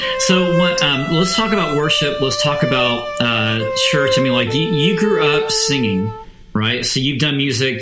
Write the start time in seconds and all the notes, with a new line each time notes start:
0.00 C5
0.92 E5
1.82 D5
3.59 C5
4.45 A4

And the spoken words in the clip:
So what? Um, let's talk about worship. Let's talk about uh, church. I mean, like you, you grew up singing, right? So you've done music.